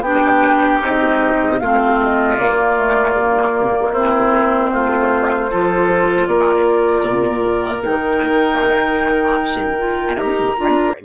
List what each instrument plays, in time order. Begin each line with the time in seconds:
0.00 bassoon B3, clarinet D4, oboe G4, flute G5
0.82 bassoon C4, clarinet D#4, flute D#5
1.59 bassoon A3, clarinet C4, oboe F4, flute F5
2.02 flute D#5
2.37 clarinet A#3, bassoon A#3, flute D5
2.75 clarinet A3
3.18 clarinet A#3
3.92 clarinet C4, oboe E4, flute C5
4.72 bassoon A3, oboe F4
5.50 bassoon F3, clarinet F4, oboe A4
6.26 bassoon A#3, oboe A#4, flute D5
7.04 bassoon A#2
7.84 bassoon D#3, clarinet D#4, flute G5
9.78 clarinet F4
10.16 bassoon D#4, clarinet G4, flute A#5
10.57 bassoon D4, clarinet F4